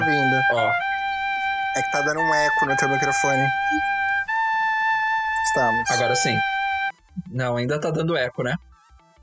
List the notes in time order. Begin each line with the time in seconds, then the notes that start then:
0.00 G5
0.56 F5
0.80 G5
2.16 A5
2.68 G5
4.27 A5
5.85 G5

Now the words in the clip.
ouvindo. Ó, É que tá dando um eco no teu microfone. Estamos. agora sim. Não, ainda tá dando eco, né?